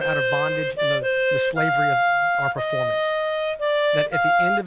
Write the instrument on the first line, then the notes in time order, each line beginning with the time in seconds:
clarinet
0.00 C5
0.76 D5
1.02 C5
1.55 F5
2.55 D#5
3.58 D5
4.10 F5